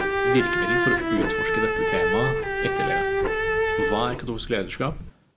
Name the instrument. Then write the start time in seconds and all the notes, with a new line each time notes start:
cello
0.00 G4
0.38 F4
1.00 E4
1.25 A4
2.43 G4
3.26 A4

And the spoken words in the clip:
virkemiddel for å utforske dette temaet ytterligere. Hva er katolsk lederskap?